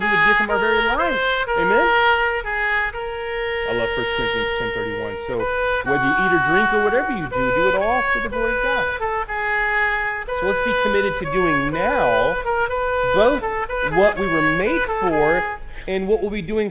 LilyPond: \new Staff \with { instrumentName = "oboe" } { \time 4/4 \tempo 4 = 123 gis'4 ais'4 c''4 ais'4~ | ais'4 gis'4 ais'2~ | ais'2. b'4 | fis'2. b'4 |
cis''4 b'4. a'8 gis'4~ | gis'4 b'2 cis''4 | b'4. ais'8 b'4. a'8 | b'8 gis'8 cis''4 b'8 a'8 gis'4 | }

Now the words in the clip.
we would give him our very lives. Amen? I love 1 Corinthians 10:31. So whether you eat or drink or whatever you do, do it all for the glory of God. So let's be committed to doing now both what we were made for and what we'll be doing